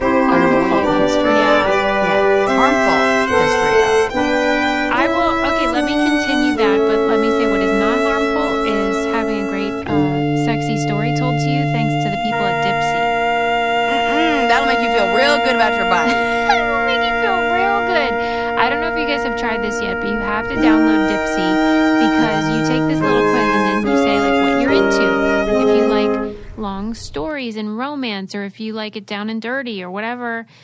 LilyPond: <<
  \new Staff \with { instrumentName = "violin" } { \time 4/4 \tempo 4 = 73 c''4 d''2 e''4 | fis''4 g''4 e''4 fis''4 | e''1 | f''1~ |
f''1~ | f''1~ | f''4 g''2. | gis''4 f''4 dis''2 | }
  \new Staff \with { instrumentName = "trumpet" } { \time 4/4 g'4. a'8 b'4 c''4~ | c''4 b'4 a'2~ | a'1~ | a'2. ais'4~ |
ais'1~ | ais'1~ | ais'1 | c''4 gis'4 ais'4 gis'4 | }
  \new Staff \with { instrumentName = "saxophone" } { \time 4/4 e'4 d'4 g'2 | a'4 d'4 e'4 d'4 | cis'1 | d'1~ |
d'1~ | d'1~ | d'4 dis'2.~ | dis'4 cis'2 c'4 | }
  \new Staff \with { instrumentName = "tuba" } { \time 4/4 c'4 b4 g4 c'4 | b8 a8 b4 cis'4 d'4 | a1 | d2~ d8. ais4~ ais16~ |
ais1~ | ais1~ | ais4 dis'2 dis4 | gis4 cis'4 g4 gis4 | }
>>